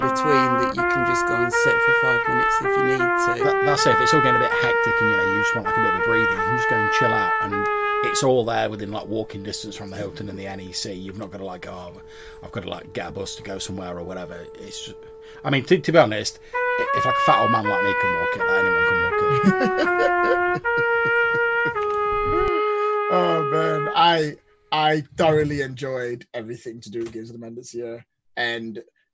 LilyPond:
\new Staff \with { instrumentName = "trumpet" } { \time 4/4 \tempo 4 = 80 c'4 f'4 ais'4 a'8 g'8 | f'8 g'8 a'4 ais'4. a'8 | ais'8 a'4. gis'4 a'4~ | a'1~ |
a'1~ | a'2 b'8 cis''4 b'8~ | b'8 ais'4 gis'8 fis'8 f'4 ais'8~ | ais'4 gis'2. | }